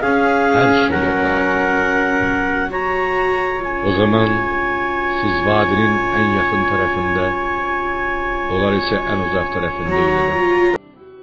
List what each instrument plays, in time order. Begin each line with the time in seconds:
0.00 viola C#4, double bass C#4, trumpet G#4, clarinet F5
0.90 double bass F#3, trumpet A#4, clarinet F#5
2.70 viola F#4, trumpet C#5, clarinet A#5
3.59 double bass C#4, viola F4, clarinet G#5
9.85 double bass F#3, viola F#4, clarinet A#5
10.33 viola F4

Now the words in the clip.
hər şeyə qadirdir. O zaman siz vadinin ən yaxın tərəfində, onlar isə ən uzaq tərəfində idilər.